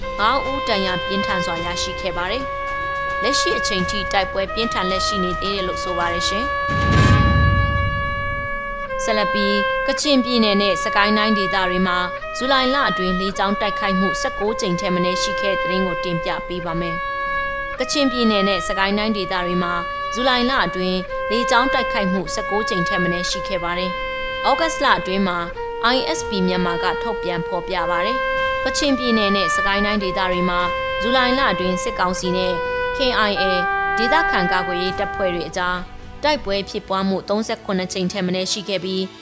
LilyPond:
\new Staff \with { instrumentName = "oboe" } { \time 4/4 \tempo 4 = 54 c''2 cis''2 | dis''4 cis''2. | c''4 cis''2 dis''4 | cis''4 c''2 cis''4 |
dis''4 cis''2 c''4 | cis''4 c''2 ais'4~ | ais'4 c''4 d''4 c''4~ | c''4 b'4 g'2 | }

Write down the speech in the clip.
9ဦးတန်ရာပြင်းထန်စွာရရှိခဲ့ပါတယ်။ လက်ရှိအချိန်ထိတိုက်ပွဲပြင်းထန်လက်ရှိနေသေးတယ်လို့ဆိုပါတယ်ရှင်။ဆလပီကချင်ပြည်နယ်နဲ့စကိုင်းတိုင်းဒေသတွေမှာ ဇူလိုင်လအတွင်းလေကြောင်းတိုက်ခိုက်မှု16ကြိမ်ထက်မနည်းရှိခဲ့တဲ့သတင်းကိုတင်ပြပေးပါမယ်။ ကချင်ပြည်နယ်နဲ့စကိုင်းတိုင်းဒေသတွေမှာဇူလိုင်လအတွင်း လေကြောင်းတိုက်ခိုက်မှု16ကြိမ်ထက်မနည်းရှိခဲ့ပါတယ်။ ဩဂတ်စ်လအတွင်းမှာ ISP မြန်မာကထုတ်ပြန်ဖော်ပြပါတယ်။ ကချင်ပြည်နယ်နဲ့စကိုင်းတိုင်းဒေသတွေမှာဇူလိုင်လအတွင်းစစ်ကောင်စီနဲ့ KIA ဒေသခံကာကွယ်ရေးတပ်ဖွဲ့တွေအကြား တိုက်ပွဲဖြစ်ပွားမှု38ကြိမ်ထက်မနည်းရှိခဲ့ပြီး